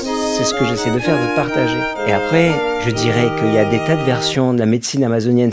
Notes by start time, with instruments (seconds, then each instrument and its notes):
0.00 tuba C4, saxophone D#4, clarinet G#4, violin D#5
0.50 tuba C#4, saxophone C#4, violin F5
0.74 saxophone D#4, violin F#5
0.98 tuba D4, saxophone F4, clarinet A#4, violin G#5
1.46 saxophone D#4, tuba D#4, violin G5
1.95 tuba G#3, clarinet C5, violin F5
2.42 tuba A#3, saxophone D4, clarinet A#4
2.91 tuba D#3, saxophone G4, violin D#5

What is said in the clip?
c'est ce que j'essaie de faire, de partager. Et après, je dirais qu'il y a des tas de versions de la médecine amazonienne,